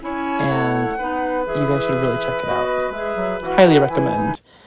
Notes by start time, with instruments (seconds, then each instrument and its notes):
0.00 bassoon C#4, clarinet E4, oboe C#5, flute G#5
0.47 bassoon A3, flute F#5
0.97 bassoon B3, clarinet D#4, oboe B4
1.45 bassoon E3, clarinet G#4, flute E5
2.42 bassoon B3, clarinet F#4, flute D#5
2.90 bassoon G#3, clarinet G#4, flute E5
3.15 bassoon F#3
3.40 bassoon E3, clarinet F#4, flute F#5
3.64 bassoon D#3
3.87 bassoon E3, clarinet E4, flute G#5
4.13 clarinet D#4